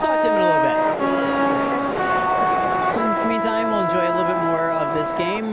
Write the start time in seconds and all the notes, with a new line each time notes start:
0.00 D#4
0.97 C#4
1.97 F#4
2.96 E4